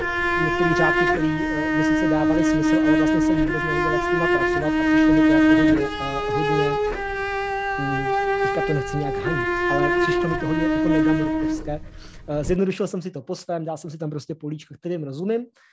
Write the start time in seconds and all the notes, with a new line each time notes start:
0.00 F4
1.16 D#4
3.47 F4
4.61 D#4
5.77 G#4
6.93 G4
9.24 F4
10.38 D#4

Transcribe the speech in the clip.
některé řádky, které mi sice dávaly smysl, ale vlastně jsem vůbec nevěděl, jak s nimi pracovat a přišlo mi to jako hodně, hodně um, teďka to nechci nějak hanit, ale přišlo mi to hodně jako negamrotovské. Zjednodušil jsem si to po svém, dal jsem si tam prostě políčko, kterým rozumím